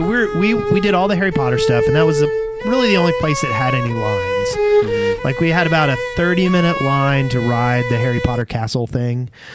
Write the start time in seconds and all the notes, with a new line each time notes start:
0.00 G#4
1.31 A4
2.60 B4
3.22 C#5
3.89 B4
4.53 G#4
4.87 A#4
5.18 B4
6.45 C#5
7.12 B4